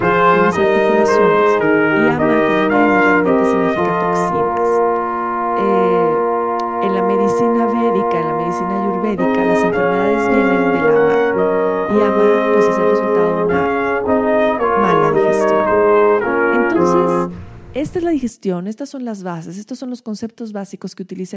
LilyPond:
<<
  \new Staff \with { instrumentName = "trumpet" } { \time 4/4 \tempo 4 = 111 c''4 dis''4 c''4 ais'4 | dis''4 f''4 dis''2 | d''1~ | d''1~ |
d''4 dis''4 f''2~ | f''16 fis''8. dis''2.~ | dis''4 f''4 dis''4 cis''4 | dis''8 cis''8 c''4 ais'4 gis'4 | }
  \new Staff \with { instrumentName = "horn" } { \time 4/4 gis'4 ais'4. gis'4 g'8 | ais'2. a'4 | ais'1~ | ais'1~ |
ais'4 gis'2. | ais'2 gis'2~ | gis'2. ais'4~ | ais'4 gis'4 f'2 | }
  \new Staff \with { instrumentName = "trombone" } { \time 4/4 f'4 dis'2. | g'4 f'4 g'4 f'4~ | f'1~ | f'1~ |
f'4 dis'4 cis'2~ | cis'2 c'2~ | c'4 cis'4 dis'4 f'4 | dis'2 cis'4 c'4 | }
  \new Staff \with { instrumentName = "tuba" } { \time 4/4 f4 g4 gis4 dis4 | dis'4 d'4 c'4 f4 | ais1~ | ais1~ |
ais4 c'4 cis'4 c'4 | ais4 fis4 gis2~ | gis4 cis'4 c'4 ais8 gis8 | g4 gis4 ais4 f4 | }
>>